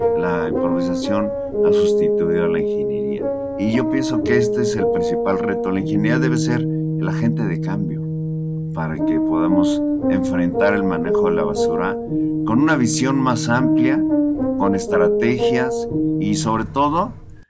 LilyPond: \new Staff \with { instrumentName = "tuba" } { \time 4/4 \tempo 4 = 117 ais4 c'4 cis'4 gis4~ | gis2~ gis16 cis'4 dis'8.~ | dis'16 gis4 ais2 dis8.~ | dis1~ |
dis4. dis'4 d'4 c'8~ | c'8 ais4 gis4 ais4 dis8~ | dis2~ dis8 dis'4 d'8 | c'8 ais8 gis4 ais4 dis4 | }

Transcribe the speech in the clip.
La improvisación ha sustituido a la ingeniería. Y yo pienso que este es el principal reto. La ingeniería debe ser el agente de cambio para que podamos enfrentar el manejo de la basura con una visión más amplia, con estrategias y sobre todo